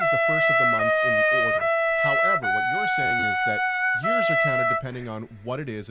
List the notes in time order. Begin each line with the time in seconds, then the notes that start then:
0.00 E5
0.78 D#5
1.60 E5
2.42 F#5
4.02 E5